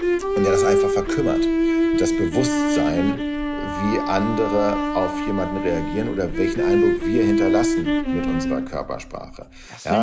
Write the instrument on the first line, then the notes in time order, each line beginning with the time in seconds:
viola
0.00 F4
0.20 G4
1.06 E4
2.31 D4
2.94 C#4
3.17 D4
6.34 E4
6.56 F4
7.01 E4
7.85 D4
8.04 C4